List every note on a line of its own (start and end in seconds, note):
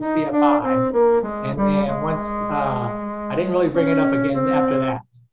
0.00 0.31 D#4
0.31 0.62 D4
0.62 0.92 C4
0.92 1.22 A#3
1.22 1.53 G#3
1.57 1.86 G3
1.86 3.71 G#3
3.72 4.33 C#4
4.33 4.95 C4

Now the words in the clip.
CFI. And then once uh, I didn't really bring it up again after that.